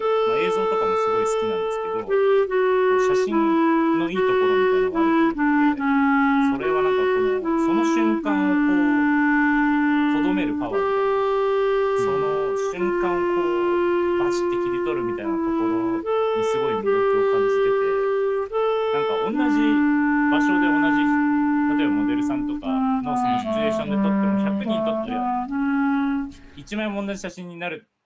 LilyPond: \new Staff \with { instrumentName = "clarinet" } { \time 4/4 \tempo 4 = 73 a'2~ a'8 g'8 fis'4 | e'4 fis'4 e'8 d'8 cis'4 | fis'4 e'4 d'2~ | d'4 g'2~ g'8 f'8~ |
f'2~ f'8 e'4 a'8~ | a'8 g'2 a'4 d'8~ | d'2.~ d'8 c'8 | b8 a8 g4 a8 b8 cis'4 | }